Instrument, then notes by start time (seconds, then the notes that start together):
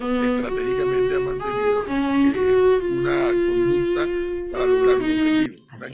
viola
0.00 B3
0.47 F#4
1.40 G#4
1.86 C#4
2.34 F#4
2.80 F4
4.55 F#4
5.00 D#4